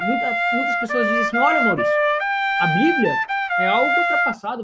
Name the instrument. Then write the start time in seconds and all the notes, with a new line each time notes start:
trumpet
0.00 F5
0.88 D5
1.33 F5
1.77 D5
2.20 G5
3.04 A5
3.28 G5
3.49 F5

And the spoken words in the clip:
Muita, muitas pessoas dizem assim: olha, Maurício, a Bíblia é algo ultrapassado.